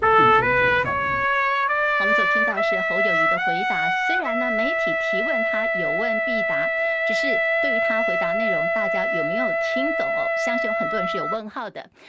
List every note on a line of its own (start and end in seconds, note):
0.02 0.41 A4
0.41 0.84 B4
0.85 1.68 C#5
1.68 2.53 D5
2.55 3.37 E5
3.37 4.22 F#5
4.24 11.40 E5